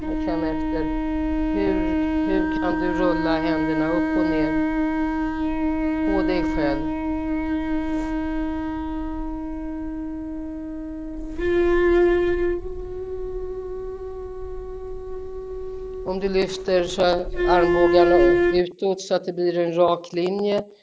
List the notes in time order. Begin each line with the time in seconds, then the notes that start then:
0.00 D#4
11.38 F4
12.58 F#4
17.36 F4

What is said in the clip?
Känn efter hur, hur kan du rulla händerna upp och ner på dig själv. Om du lyfter så armbågarna utåt så att det blir en rak linje